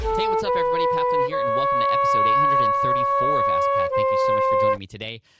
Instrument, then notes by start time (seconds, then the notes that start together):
saxophone
0.00 A4
0.43 B4
1.29 C#5
3.90 C5